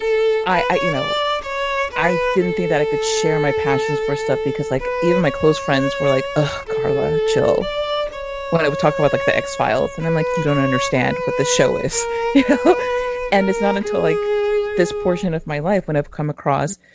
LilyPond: \new Staff \with { instrumentName = "violin" } { \time 4/4 \tempo 4 = 126 a'4 b'8 cis''8 d''4 cis''4 | b'4 a'2.~ | a'2 b'4 cis''4~ | cis''2 a'2 |
d''4 cis''2.~ | cis''4 b'4 cis''4 b'4~ | b'4 ais'4 b'2 | ais'4 gis'2. | }